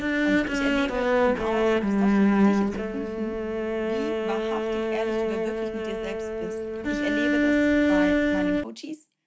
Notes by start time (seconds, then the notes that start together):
0.00 D4
0.47 C#4
0.89 B3
1.38 A3
1.82 G3
2.77 A3
6.84 D4